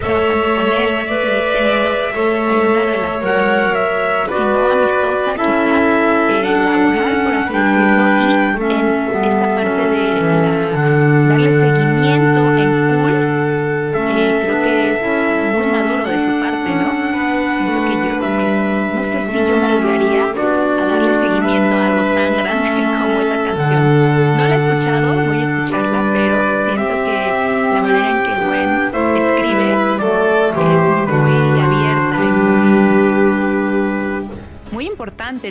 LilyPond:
<<
  \new Staff \with { instrumentName = "trumpet" } { \time 4/4 \tempo 4 = 56 e''2. fis''8 e''8 | d''4 e''4 fis''4 g''4 | e''2 fis''2~ | fis''4 e''2 fis''4~ |
fis''4 e''2 d''4 | e''2 fis''2 | d''4 e''4 g''4 e''4 | d''8 c''8 b'8 c''8 b'2 | }
  \new Staff \with { instrumentName = "violin" } { \time 4/4 cis''4 d''4 cis''2 | b'4 a'2 b'4 | a'1~ | a'1 |
b'2 a'8 g'8 fis'4 | b'4 a'2. | b'4 g'2 c''8 b'8 | a'8 g'8 fis'4 g'2 | }
  \new Staff \with { instrumentName = "clarinet" } { \time 4/4 a'4 b'4 a'4 ais'4 | fis'4 e'4 d'8 cis'8 d'4 | cis'8 b8 cis'4 d'2~ | d'4 cis'8 d'8 e'8 cis'8 d'4~ |
d'2 cis'4 d'4~ | d'4 cis'4 d'2~ | d'4 c'4. d'8 e'4 | a4 d'2. | }
  \new Staff \with { instrumentName = "double bass" } { \time 4/4 a4. gis8 a4 fis4 | b4 cis'4 d'4 g4 | a8 g8 fis8 e8 d2~ | d4 a8 b8 cis'8 a8 d'8 cis'8 |
b8 a8 g4 a4 b8 a8 | g4 a4 d2 | g4 c'4. b8 a8 g8 | fis8 e8 d4 g2 | }
>>